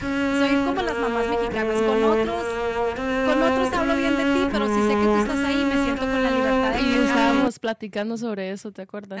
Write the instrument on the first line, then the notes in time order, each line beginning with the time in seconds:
cello
0.01 C#4
0.76 A#3
1.52 A3
2.26 A#3
2.97 C4
3.75 C#4
4.51 G#3
5.25 C#4
5.97 C4
6.77 C#4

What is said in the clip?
Soy como las mamás mexicanas, con otros, con otros hablo bien de ti, pero si sé que tú estás ahí, me siento con la libertad de Y quejarme. estábamos platicando sobre eso, ¿te acuerdas?